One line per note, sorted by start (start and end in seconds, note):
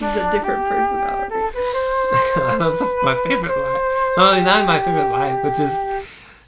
0.00 0.43 D4
0.43 1.29 G4
1.29 1.51 A4
1.53 1.73 B4
1.73 2.58 C5
2.58 3.44 B4
3.48 4.30 C5
4.30 6.03 G4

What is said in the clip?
is a different personality. I love the, my favorite line. Not only not my favorite line, but just